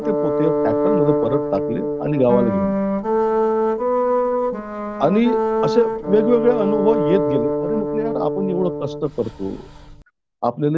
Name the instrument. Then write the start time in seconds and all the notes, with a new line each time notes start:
bassoon
0.00 D3
2.27 G3
3.02 A3
3.77 B3
4.51 G#3
5.22 A3
6.02 D3